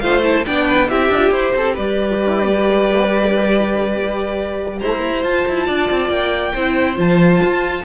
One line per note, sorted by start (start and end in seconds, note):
0.00 0.45 A3
0.00 0.23 F4
0.00 0.45 C5
0.00 0.22 F5
0.22 0.45 E4
0.22 0.44 A5
0.45 0.91 B3
0.45 0.88 D4
0.45 0.65 D5
0.45 0.89 G5
0.65 0.87 B4
0.89 1.09 C4
0.89 1.11 E4
0.89 1.54 G4
0.89 1.32 E5
1.09 1.30 D4
1.15 1.33 F4
1.30 1.52 E4
1.30 5.22 G4
1.30 1.75 C5
1.56 1.77 C4
1.56 1.74 A4
1.74 4.81 G3
1.74 4.78 B4
1.74 4.79 D5
4.79 5.23 E4
4.79 5.66 C5
4.79 5.22 A#5
5.22 6.53 F4
5.22 5.45 F4
5.22 6.10 A5
5.48 5.67 E4
5.66 5.89 D4
5.66 6.53 D5
5.90 6.09 C4
6.09 6.52 A#3
6.09 6.96 G5
6.53 6.97 C4
6.53 6.95 E4
6.53 7.83 C5
6.95 7.40 F3
6.95 7.82 F4
6.95 7.84 A5
7.42 7.84 F4